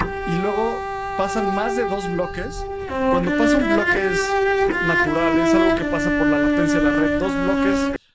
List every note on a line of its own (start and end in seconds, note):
0.00 2.88 G4
2.88 3.25 C4
3.26 3.61 D4
3.61 3.78 E4
3.78 3.96 F4
3.97 4.69 G4
4.71 5.06 F4
5.06 5.78 E4
5.79 7.22 D4
7.22 7.95 C#4